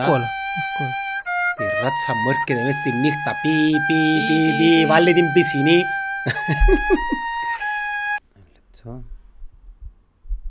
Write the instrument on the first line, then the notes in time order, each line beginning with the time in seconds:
trumpet
0.01 G5
1.25 F5
1.57 D#5
1.84 A#5
2.48 G#5
3.71 G5
6.34 G#5
6.96 A#5
7.59 G#5